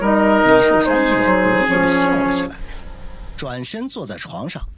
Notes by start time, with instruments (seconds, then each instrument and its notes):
0.00 bassoon G3, clarinet D#4, oboe A#4, flute D#5
0.46 bassoon D#3
0.85 bassoon G#3, oboe G#4, flute C5
1.25 bassoon F#3
1.67 bassoon F3, clarinet C#4, flute C#5